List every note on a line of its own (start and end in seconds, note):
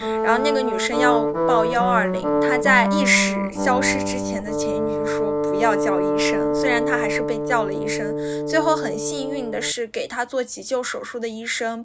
0.00 0.88 A3
0.90 1.32 D3
1.32 1.76 E3
1.77 2.21 F#3
2.21 2.63 D3
2.63 3.51 G3
3.53 4.42 G2
4.45 9.72 D3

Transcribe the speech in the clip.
然后那个女生要报幺二零，她在一意识消失之前的前一句说不要叫医生，虽然他还是被叫了医生。最后很幸运的是，给他做急救手术的医生。